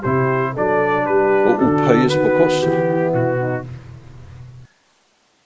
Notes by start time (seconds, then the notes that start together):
0.00 C3 E4 G4 C5
0.52 F#3 D4 A4 D5
1.05 G3 G4 B4
1.55 F#4 A4
1.62 D3
2.06 D#3 B3 B4
2.61 E3 G4
2.88 E4
3.13 B2 F#4
3.40 D#4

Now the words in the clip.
og opphøyes på korset.